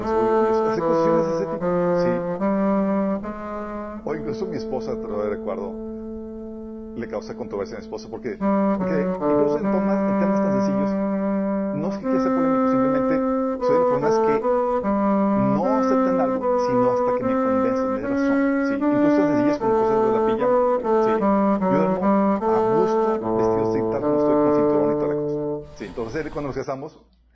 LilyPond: \new Staff \with { instrumentName = "bassoon" } { \time 4/4 \tempo 4 = 75 a4 e4 f4 g4 | gis4 a2.~ | a2~ a8 g8 fis8 d8 | g2. c'4~ |
c'4 b8 a8 b8 g4 c'8~ | c'8 b4 c'4 cis'4 d'8~ | d'8 a4 b8 a8 g8 fis8 g8 | a4 a,4 d2 | }